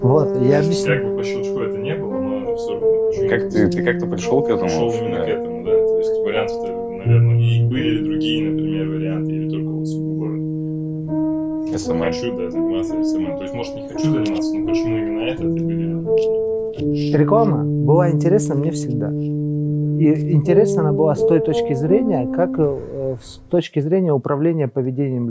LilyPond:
\new Staff \with { instrumentName = "tuba" } { \time 4/4 \tempo 4 = 85 g2. c'8 ais8 | a8 g8 f4 ais2 | a4 ais4 ais,4 dis4~ | dis2.~ dis8. dis'16~ |
dis'8. b4 e'8 dis'8 cis'4 dis'16~ | dis'8. e'4 e4 a4 d16~ | d1~ | d4 g4 a8 ais8 c'4 | }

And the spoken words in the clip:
Вот, я объясню. Как бы по щелчку это не было, но все равно почему? Как ты, ты как-то пришел к этому? Пришел именно да. к этому, да. То есть вариантов-то, наверное. И были ли другие, например, варианты, или только вот сугубо SMM. хочу, да, заниматься SMM. То есть, может, не хочу заниматься, но почему именно этот, и были ли другие? Реклама была интересна мне всегда. И интересна она была с той точки зрения, как э, с точки зрения управления поведением